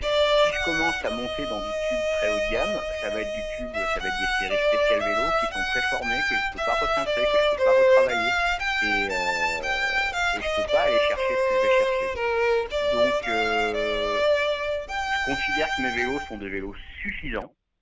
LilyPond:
\new Staff \with { instrumentName = "violin" } { \time 4/4 \tempo 4 = 117 d''4 fis''4 dis''2~ | dis''2.~ dis''16 e''8 fis''16~ | fis''8. d''4 e''4 fis''4 g''16~ | g''8. e''4 d''4 c''4 f''16~ |
f''8. g''4 a''4 g''4 f''16~ | f''16 dis''8 d''4 c''2 ais'16~ | ais'8. d''4 f''4 d''4~ d''16~ | d''4 g''2. | }